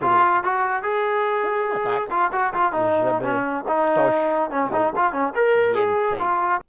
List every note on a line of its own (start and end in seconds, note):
0.01 0.43 F4
0.43 0.83 F#4
0.83 2.08 G#4
2.10 2.31 F4
2.32 2.53 F#4
2.53 2.72 F4
2.72 3.22 D#4
3.22 3.64 C#4
3.68 4.50 D#4
4.50 4.71 C#4
4.72 4.93 D#4
4.95 5.12 F4
5.12 5.33 C#4
5.35 5.74 A#4
5.74 6.16 G#4
6.19 6.61 F4